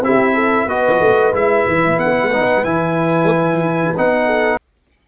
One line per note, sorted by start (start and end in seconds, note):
0.00 0.65 C4
0.00 0.68 E4
0.00 0.34 G4
0.00 0.68 E5
0.34 0.65 A4
0.65 0.99 B3
0.65 1.33 F#4
0.65 4.24 B4
0.65 1.33 D#5
0.99 1.32 A3
1.32 1.65 G#3
1.32 2.30 E4
1.32 1.99 E5
1.66 1.97 E3
1.97 2.62 B3
1.97 2.64 F#5
2.33 2.64 D#4
2.64 3.94 E3
2.64 3.94 E4
2.64 3.94 G#5
3.96 4.57 B3
3.96 4.57 D#4
3.96 4.57 F#5
4.25 4.57 A4